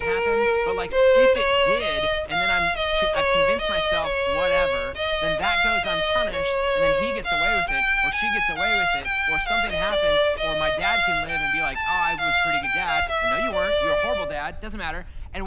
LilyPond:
\new Staff \with { instrumentName = "violin" } { \time 4/4 \tempo 4 = 133 ais'2 c''4 cis''4 | dis''4 f''4 dis''4 cis''4 | dis''4 cis''2 dis''4 | f''4 dis''4 cis''2 |
f''4 g''4 gis''4 f''4 | g''4 f''8 dis''8 d''4 dis''4 | f''4 g''4 a''4 f''4 | g''8 f''8 e''4 d''2 | }